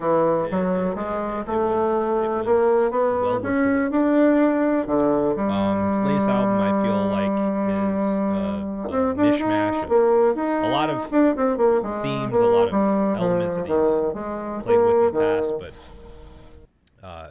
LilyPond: \new Staff \with { instrumentName = "bassoon" } { \time 4/4 \tempo 4 = 123 e4 fis4 gis4 a4~ | a4 ais4 b4 cis'4 | d'2 d4 g4~ | g1~ |
g2~ g16 c'8 d'8 dis'8.~ | dis'16 ais4 dis'4. d'8 c'8 ais16~ | ais16 gis4 ais8. g4 f4 | dis4 gis4 ais4 dis4 | }